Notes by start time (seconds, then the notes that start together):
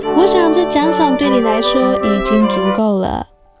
0.00 D3 A3 F#4 D5
0.79 F#3 D4 A4
1.21 G3 G4 B4
1.41 A3 C5
1.61 B3 D5
1.80 G3
1.98 C4 E5
2.22 C5
2.40 G3 F4 D5
2.61 B4